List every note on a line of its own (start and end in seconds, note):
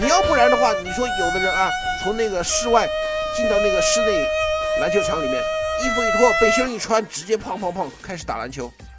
0.01 0.84 D5
0.84 2.49 F#5
2.49 5.81 D#5
5.81 6.65 E5